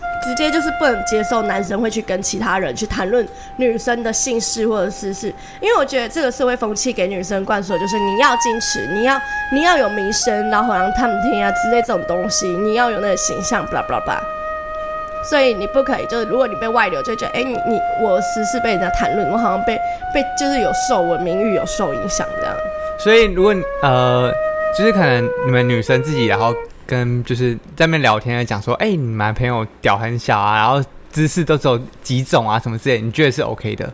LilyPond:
\new Staff \with { instrumentName = "flute" } { \time 4/4 \tempo 4 = 72 f''2 g''2~ | g''1~ | g''4~ g''16 ais''4 gis''4.~ gis''16~ | gis''16 fis''4 f''4 dis''4.~ dis''16~ |
dis''1~ | dis''4 f''2. | fis''4. e''8 dis''2 | cis''4 dis''4 b'4 ais'4 | }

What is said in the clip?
直接就是不能接受男生会去跟其他人去谈论女生的姓事或者私事，因为我觉得这个社会风气给女生灌输就是你要矜持，你要你要有名声，然后让他们听啊之类这种东西，你要有那个形象，blah blah blah。所以你不可以，就是如果你被外流，就觉得哎、你你我私事被人家谈论，我好像被被就是有受我名誉有受影响这样。所以如果呃，就是可能你们女生自己，然后 跟就是在那聊天，讲说，哎、你男朋友屌很小啊，然后姿势都只有几种啊，什么之类，你觉得是 OK 的？